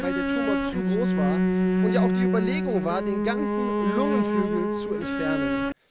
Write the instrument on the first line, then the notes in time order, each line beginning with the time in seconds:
cello
0.00 C#4
0.73 F#3
2.87 G#3
5.01 C#4